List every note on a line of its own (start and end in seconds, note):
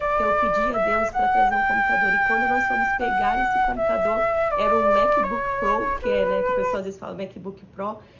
0.00 0.72 D5
0.72 1.10 E5
1.12 1.50 F#5
1.50 2.99 G5
2.99 3.74 F#5
3.76 4.50 E5
4.50 5.23 D5
5.23 5.98 C#5
6.02 6.77 B4